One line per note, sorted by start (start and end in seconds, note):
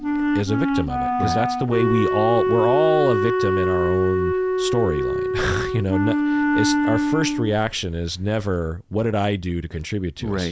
0.00 0.42 D4
0.44 0.84 C#4
0.84 1.67 B3
1.67 5.84 F#4
5.87 7.54 D4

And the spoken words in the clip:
is a victim of it because Right. that's the way we all we're all a victim in our own storyline. you know, no, it's our first reaction is never what did I do to contribute to Right.